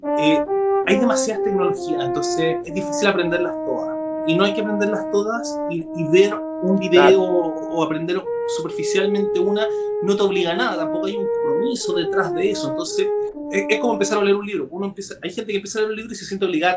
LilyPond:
\new Staff \with { instrumentName = "horn" } { \time 4/4 \tempo 4 = 135 d'4 g'4 c'4 g'4 | f'2 d'4 dis'4~ | dis'1 | d'4 dis'2.~ |
dis'2~ dis'8 ais'4 gis'8~ | gis'2. g'8 f'8 | dis'4 ais'4. gis'8 g'8 f'8 | dis'4 gis'4 d'2 | }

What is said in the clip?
eh, hay demasiadas tecnologías, entonces es difícil aprenderlas todas. Y no hay que aprenderlas todas y, y ver un video claro. o, o aprender superficialmente una no te obliga a nada, tampoco hay un compromiso detrás de eso. Entonces, es, es, como empezar a leer un libro. Uno empieza, hay gente que empieza a leer un libro y se siente obligada a